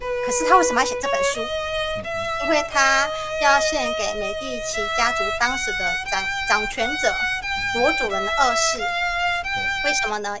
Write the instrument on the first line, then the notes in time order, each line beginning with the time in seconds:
violin
0.01 B4
1.01 C#5
1.34 D#5
2.03 E5
2.70 D#5
4.73 E5
5.40 F#5
6.05 G5
6.77 F#5
7.42 G5
8.10 E5
8.78 F5
9.43 G5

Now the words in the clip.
可是他为什么要写这本书？嗯因为他要献给美第奇家族当时的掌掌权者罗主人的二世。对。为什么呢？